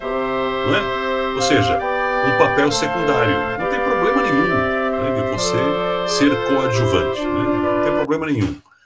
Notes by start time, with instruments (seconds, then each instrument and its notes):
0.00 bassoon C3, clarinet G4, oboe C5, flute E5
0.91 bassoon C4
1.38 flute F5
1.78 bassoon B3, oboe D5, flute G5
2.67 bassoon A3, clarinet A4, oboe C5, flute F5
3.58 bassoon B3, clarinet G4, oboe D5
4.47 bassoon C4, flute E5
4.92 oboe C5
5.34 bassoon F3, clarinet A4, flute D5
6.07 clarinet G#4
6.27 bassoon F4, clarinet A4, flute C5
6.72 bassoon E4, clarinet G4
7.14 bassoon D4, flute D5
7.21 clarinet F4
7.62 oboe B4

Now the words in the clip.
não é? Ou seja, um papel secundário. Não tem problema nenhum né, de você ser coadjuvante, né? não tem problema nenhum.